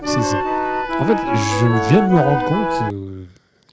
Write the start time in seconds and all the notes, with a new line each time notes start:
0.00 D4 F#4 D5 A5
0.22 C5
0.43 D#4 B4
0.86 E4 G#5
1.04 D#4
1.24 C#4 C#5
1.48 B3
1.66 A3 F#5
2.07 B3 D#4 B4
2.50 E3 E4 G#5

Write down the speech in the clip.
C'est ça. En fait, je viens de me rendre compte. euh,